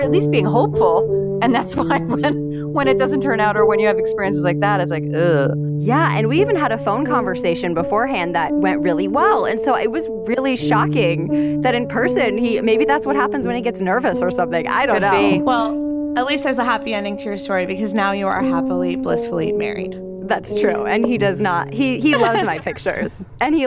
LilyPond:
\new Staff \with { instrumentName = "tuba" } { \time 4/4 \tempo 4 = 85 d4 a8 g8 fis8 e8 d4 | g4 a4 d2~ | d4 cis'4 b4 cis'4 | d'4 a2 d4 |
d'8 cis'8 b4 a8 gis8 fis4 | b4 cis'8 d'4. cis'4~ | cis'2 c'4 ais8 gis8 | fis4 gis4 cis2 | }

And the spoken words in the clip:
at least being hopeful. And that's why when when it doesn't turn out or when you have experiences like that, it's like, ugh. Yeah, and we even had a phone conversation beforehand that went really well. And so it was really shocking that in person he maybe that's what happens when he gets nervous or something. I don't Could know. be. Well, at least there's a happy ending to your story because now you are happily, blissfully married. That's true. And he does not. He he loves my pictures. And he